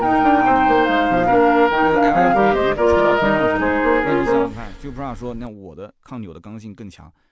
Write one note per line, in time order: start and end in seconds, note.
0.00 0.22 D#4
0.00 1.27 D#4
0.00 0.42 A#4
0.00 0.84 G5
0.22 0.44 D4
0.45 0.67 C4
0.45 1.26 C5
0.67 0.88 A#3
0.84 1.09 G#3
0.84 1.69 F5
1.09 1.29 F3
1.26 1.70 A#3
1.26 1.70 D4
1.26 2.11 A#4
1.70 2.12 D#3
1.70 1.91 D#4
1.70 1.92 G5
1.91 2.12 D4
1.91 2.53 F5
2.12 2.34 F3
2.12 2.34 C4
2.12 2.34 G#4
2.34 2.54 G3
2.34 2.76 G4
2.34 2.54 A#4
2.53 2.75 G#3
2.53 2.75 C5
2.53 2.74 D#5
2.75 2.97 A#3
2.75 3.19 F4
2.75 3.59 A#4
2.75 3.15 D5
2.97 3.18 G#3
3.15 3.38 G3
3.15 4.05 D#4
3.15 3.57 D#5
3.38 3.59 D#3
3.59 3.80 G#3
3.59 4.43 G#4
3.59 4.01 C5
3.83 4.02 A#3
4.01 4.24 C#4
4.01 4.26 F4
4.01 4.22 A#4
4.25 4.46 A#3
4.25 4.47 C#4
4.25 4.36 C5
4.36 4.47 C#5